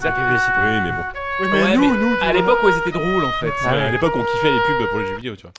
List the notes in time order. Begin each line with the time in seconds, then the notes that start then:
0.00 F#4
1.14 C#5
1.77 B4
2.33 A#4
2.91 D#5
3.45 C#5
3.78 G#4
4.03 A#4